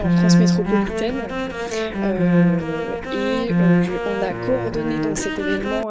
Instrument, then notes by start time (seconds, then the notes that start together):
cello
0.02 F3
0.65 G3
0.88 A3
1.09 A#3
1.29 C4
1.50 A#3
1.69 A3
1.94 G3
2.17 F3
2.59 A#3
3.04 C4
3.48 F3
3.87 A#3
4.30 A#2
4.73 D#3
5.19 D#4
5.39 D4
5.63 C4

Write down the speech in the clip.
en France métropolitaine. Euh, et on a coordonné donc cet événement